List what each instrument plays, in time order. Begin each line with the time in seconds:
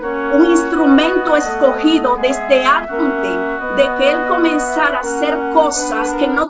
0.00 bassoon A#3, clarinet C#4, oboe F#4, flute C#5
0.73 bassoon B3, clarinet B3, flute D#5
1.43 bassoon A3
2.15 bassoon G#3, oboe G#4, flute E5
2.87 bassoon A#3, clarinet C#4, oboe F#4
3.58 bassoon B3, clarinet B3, flute D#5
4.65 flute E5
4.99 bassoon A#3, clarinet C#4, flute F#5
5.74 bassoon B3, clarinet D4, oboe B4
6.11 oboe A#4